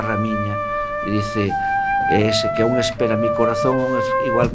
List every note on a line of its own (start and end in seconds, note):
0.00 1.46 D5
1.47 2.19 G5
2.19 2.93 E5
2.97 3.70 D5
3.70 4.44 C5